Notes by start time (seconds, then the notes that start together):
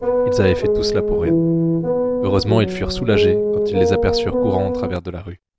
0.01 B3
0.60 G#3
1.24 E3
1.83 B3
2.47 F#3
3.09 G#3
3.73 A#3
4.31 B3